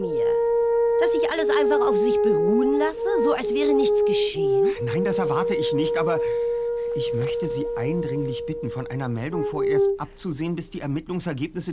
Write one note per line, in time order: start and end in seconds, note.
0.00 1.33 A#4
1.33 2.92 G#4
2.93 3.39 A#4
3.40 4.31 G#4
4.33 4.76 G4
4.76 9.30 A#4
9.30 9.52 G#4
9.54 9.99 G4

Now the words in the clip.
mir? Dass ich alles einfach auf sich beruhen lasse, so als wäre nichts geschehen? Nein, das erwarte ich nicht, aber ich möchte Sie eindringlich bitten, von einer Meldung vorerst abzusehen, bis die Ermittlungsergebnisse